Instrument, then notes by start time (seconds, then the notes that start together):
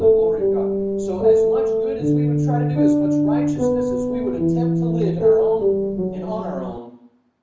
tuba
0.00 A3
0.39 G3
1.20 A3
2.00 D3
2.75 D4
3.58 B3
4.37 E3
5.20 A3
5.60 G3
5.96 F#3